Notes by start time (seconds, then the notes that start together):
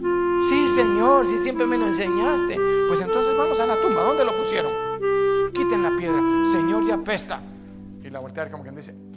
0.00 F4
1.51 E4
2.02 F4
2.53 G4
3.04 A4
4.99 G4
5.52 F4
6.03 E4